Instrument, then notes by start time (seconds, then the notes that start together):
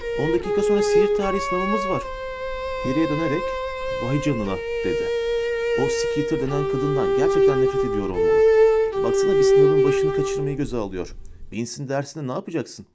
viola
0.00 A#4
0.43 G#4
1.22 C#5
2.02 C5
4.45 A#4
6.48 G4
8.13 A4
8.91 G4